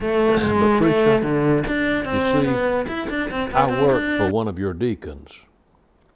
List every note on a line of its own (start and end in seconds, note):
0.01 0.41 A3
0.41 0.82 G#3
0.82 1.22 A3
1.22 1.63 D3
1.67 2.05 D4
2.05 2.44 C4
2.44 2.85 B3
2.87 3.08 E4
3.09 3.30 D4
3.30 3.51 C4
3.51 3.68 B3
3.68 3.89 C4
3.91 4.31 D4